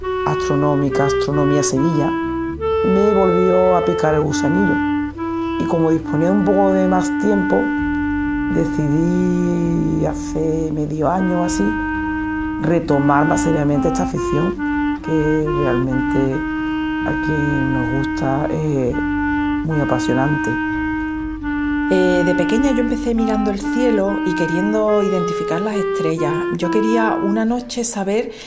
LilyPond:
\new Staff \with { instrumentName = "clarinet" } { \time 4/4 \tempo 4 = 70 fis'4 g'8 fis'8 e'4 a'4~ | a'4 d'4 e'4 d'4~ | d'1~ | d'4 dis'2 d'4 |
c'8 f'8 d'8 dis'8 f'8 d'8 dis'4~ | dis'2 d'4 dis'4~ | dis'4 d'2 c'8 d'8 | dis'4 gis'4 g'8 f'8 e'4 | }